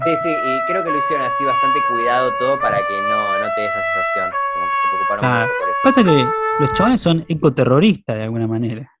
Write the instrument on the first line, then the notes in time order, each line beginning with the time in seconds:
trumpet
0.00 E5
0.87 C#5
2.60 D5
3.43 E5
4.31 C#5
5.21 B4
5.60 C#5
6.06 A4